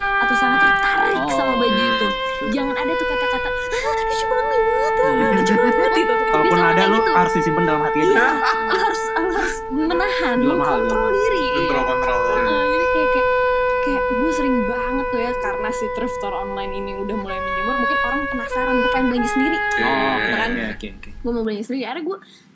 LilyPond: \new Staff \with { instrumentName = "oboe" } { \time 4/4 \tempo 4 = 94 g'2 c''2 | b'2 a'2~ | a'1~ | a'2.~ a'8 b'8~ |
b'1~ | b'1~ | b'2. cis''4~ | cis''4 b'4 gis'2 | }